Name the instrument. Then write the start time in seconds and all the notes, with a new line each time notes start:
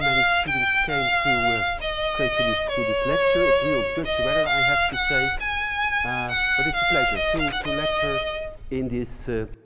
violin
0.00 F5
0.46 G5
0.88 F5
1.81 D#5
2.68 C#5
4.05 D#5
4.46 F5
4.93 F#5
5.40 G#5
6.28 F#5
6.73 F5
7.15 D#5
7.39 F5
7.52 F#5
7.65 D#5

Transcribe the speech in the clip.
many students came to uh, came to this to this lecture. It's real Dutch weather, I have to say, uh, but it's a pleasure to to lecture in this uh,